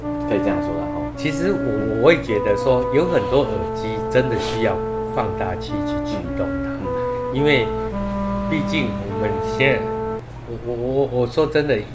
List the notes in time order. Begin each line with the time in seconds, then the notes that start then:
0.00 D4
1.13 C#4
2.26 B3
3.41 A3
5.67 D4
6.22 C#4
6.81 B3
7.34 A3
7.90 G3
9.08 A3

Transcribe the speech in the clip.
可以这样说的哈。其实我我会觉得说，有很多耳机真的需要放大器去驱动它，因为毕竟我们现在我我我我说真的，